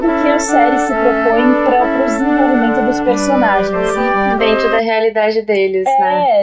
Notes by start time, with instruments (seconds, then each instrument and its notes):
0.00 bassoon C#4, clarinet E4, oboe A4, flute E5
0.45 clarinet D4, bassoon D4, flute F#5
0.89 bassoon A3, clarinet C#4, flute E5
1.31 bassoon B3, clarinet D4, flute D5
1.76 bassoon C#4, clarinet E4, flute E5
2.18 clarinet D4, bassoon D4, flute F#5
2.64 bassoon D3
3.04 bassoon G3, oboe B4, flute D5
3.51 clarinet G4
3.72 bassoon A3, oboe C5
3.92 bassoon B3, oboe D5, flute G5
4.13 bassoon G3
4.38 bassoon C4, oboe C5, flute D#5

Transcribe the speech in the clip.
do que a série se propõe para o desenvolvimento dos personagens. E dentro da realidade deles, é, né?